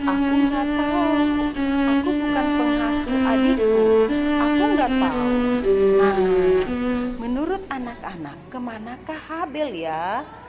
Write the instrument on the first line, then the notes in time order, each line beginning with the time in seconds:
viola
0.00 C#4
0.51 D4
1.55 C#4
2.04 D4
3.08 C4
3.58 A3
4.08 D4
4.86 C4
5.11 B3
5.64 G3
6.14 F#3
6.66 B3